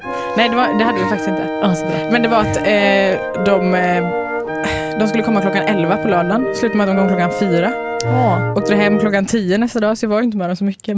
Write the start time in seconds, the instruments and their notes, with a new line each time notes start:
0.00 tuba C#4, trombone F4, horn B4, trumpet G#5
0.57 tuba D4, horn A#4, trumpet A#5
1.13 tuba D#4, trombone D#4, trumpet G5
1.69 tuba D#3
2.28 tuba D#4
2.50 tuba D4
2.76 tuba C4, horn C5
3.07 tuba A#3
3.34 tuba G#3, trumpet F5
3.89 tuba A#3, trombone D4, horn A#4
4.45 tuba D#3, trombone D#4, trumpet G5
6.11 tuba F3
6.37 tuba G3, trumpet D#5
6.89 tuba G#3, horn C5, trumpet F5
7.46 tuba A#3, horn A#4
8.02 tuba A#2, trombone D4
8.29 horn G#4
8.57 tuba D#3, trombone A#3, horn G4, trumpet D#5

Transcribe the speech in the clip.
Nei, det, var, det hadde vi faktisk ikke. Å, så bra. Men det var at eh, de, eh, de skulle komme klockan 11 på lördagen. Slutade med at de kom klockan 4. Å. Åkte hem klockan 10 nästa dag så jeg var jo ikke med dem så mye.